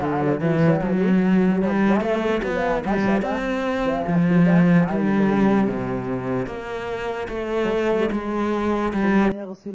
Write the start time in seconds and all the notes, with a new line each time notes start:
0.00 D3
0.39 E3
0.82 F#3
1.61 G3
2.00 A3
2.43 B3
2.85 G3
3.22 C4
4.07 F3
4.89 G3
5.67 C3
6.46 A#3
7.28 A3
8.11 G#3
8.93 G3